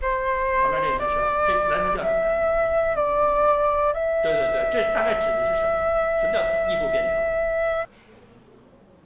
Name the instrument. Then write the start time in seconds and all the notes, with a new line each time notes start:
flute
0.01 C5
0.98 D5
2.01 E5
2.95 D5
3.93 E5